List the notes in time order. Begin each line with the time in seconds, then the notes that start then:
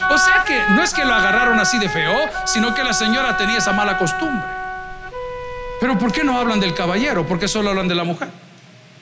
0.00 F#4
0.44 G#4
0.92 F#4
1.84 G#4
2.33 F#4
5.11 B4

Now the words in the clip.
O sea que no es que lo agarraron así de feo, sino que la señora tenía esa mala costumbre. Pero ¿por qué no hablan del caballero? ¿Por qué solo hablan de la mujer?